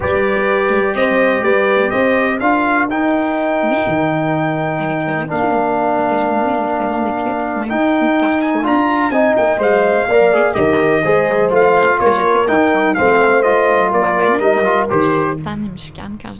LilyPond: <<
  \new Staff \with { instrumentName = "trumpet" } { \time 4/4 \tempo 4 = 125 d''2 dis''4 d''4 | dis''4 f''4 g''2~ | g''2. f''4~ | f''1 |
g''4. gis''8 ais''4 gis''8 g''8 | f''2 dis''2 | f''4 cis''4 g''4 f''4 | dis''4 d''4 dis''4 c''4 | }
  \new Staff \with { instrumentName = "horn" } { \time 4/4 b'2 c''4 b'4 | c''4 ais'2.~ | ais'1~ | ais'1~ |
ais'2. dis''4~ | dis''4 d''4 ais'4 c''4~ | c''4 ais'2 c''4~ | c''4 ais'2. | }
  \new Staff \with { instrumentName = "trombone" } { \time 4/4 g'1~ | g'4 f'4 dis'2~ | dis'2. d'4~ | d'1 |
dis'2 f'4 dis'4 | c''4 ais'8 gis'8 g'4 gis'4 | f'2 dis'4 c'4 | f'2 dis'8 f'8 g'4 | }
  \new Staff \with { instrumentName = "tuba" } { \time 4/4 g2 c'4 g4 | c'4 d'4 dis'2 | dis2. ais4~ | ais1 |
dis'2 d'4 c'8 ais8 | gis4 ais4 dis4 gis4 | a4 ais4 dis'4 a4~ | a4 ais4 g4 dis4 | }
>>